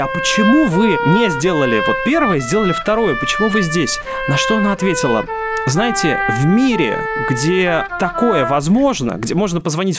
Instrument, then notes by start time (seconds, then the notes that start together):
oboe
0.00 C5
0.71 A#4
1.43 C5
2.11 D5
2.38 E5
2.84 D5
4.05 C5
4.78 B4
5.26 A4
5.74 G4
6.70 A4
7.65 G4
7.89 F4
8.12 E4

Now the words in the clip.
а почему вы не сделали вот первое, сделали второе, почему вы здесь? На что она ответила, знаете, в мире, где такое возможно, где можно позвонить